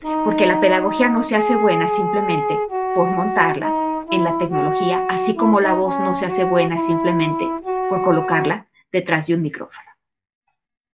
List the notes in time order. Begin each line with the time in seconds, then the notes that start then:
0.01 D#4
1.33 G#4
2.67 F#4
3.59 D#4
4.05 E4
4.48 F#4
5.34 E4
5.60 D#4
5.81 C#4
6.25 F#4
6.70 E4
7.61 F#4